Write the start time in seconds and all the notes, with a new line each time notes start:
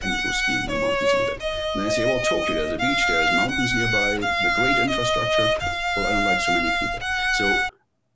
0.01 F#5
0.68 C#5
1.40 D#5
2.78 F5
3.48 F#5
4.21 F5
4.87 D#5
5.60 F5
7.00 F#5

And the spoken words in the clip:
I need to go skiing, no mountains either. And then I say, well, Tokyo, there's a beach, there's mountains nearby, the great infrastructure. Well, I don't like so many people. So